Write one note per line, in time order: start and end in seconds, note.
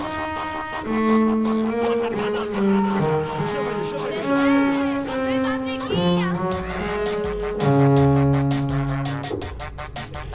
0.00 0.85 D#4
0.85 1.69 A3
1.69 2.12 A#3
2.13 2.55 G#3
2.55 2.97 G3
2.99 3.38 D#3
3.38 4.21 G#3
4.21 5.06 C#4
5.06 5.91 C4
5.93 6.35 F3
6.36 6.78 F#3
6.80 7.62 G#3
7.62 9.31 C#3